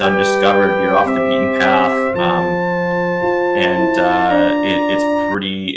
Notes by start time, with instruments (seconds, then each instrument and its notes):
0.00 tuba G3, trombone G4, horn B4, trumpet G5
1.04 tuba C4, horn C5, trumpet E5
2.13 tuba F3, trombone F4, trumpet A5
3.21 tuba F4
3.75 tuba E4
4.28 tuba D4, horn D5, trumpet A#5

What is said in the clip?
undiscovered. You're off the beaten path. Um, and uh, it, it's pretty